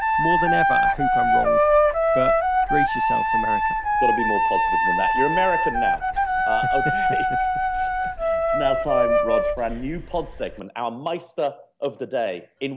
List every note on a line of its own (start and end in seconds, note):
0.00 0.46 A5
0.46 0.94 G5
0.97 1.44 F#5
1.44 1.92 D5
1.93 2.41 E5
2.41 2.65 F#5
2.67 2.87 G5
2.87 3.83 A5
3.83 4.18 G#5
4.18 5.73 A5
5.73 5.97 G5
5.99 6.11 F#5
6.15 6.25 G5
6.25 8.17 F#5
8.17 8.86 E5
8.86 9.58 D5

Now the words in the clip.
More than ever, I hope I'm wrong. But brace yourself, America. You've got to be more positive than that. You're American now. Uh, okay. it's now time, Rog, for our new pod segment, our Meister of the Day, in